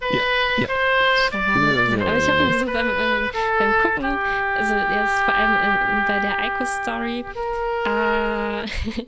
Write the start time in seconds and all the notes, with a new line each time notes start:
0.01 B4
0.68 C5
1.31 D5
1.99 C5
2.66 B4
3.33 A4
4.02 G4
7.35 A#4